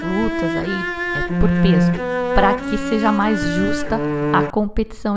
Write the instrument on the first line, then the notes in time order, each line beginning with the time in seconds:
cello
0.00 E4
0.65 F4
1.29 F3
1.96 B3
2.58 C#4
3.22 D4
3.88 D3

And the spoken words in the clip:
lutas aí é, por peso, para que seja mais justa a competição